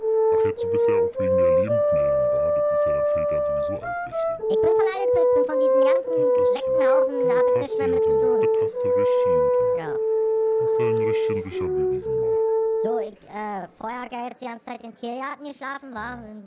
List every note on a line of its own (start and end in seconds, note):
0.00 0.55 A4
0.57 1.12 A#4
1.14 1.67 C5
1.67 3.82 D5
3.82 4.09 F5
4.11 4.39 E5
4.39 4.94 A4
4.94 5.48 B4
5.48 6.03 C5
6.04 6.59 B4
6.59 7.10 C5
7.10 7.65 B4
7.68 8.73 A4
8.73 9.82 B4
9.83 11.47 A4
11.51 12.02 F#4
12.02 13.11 A4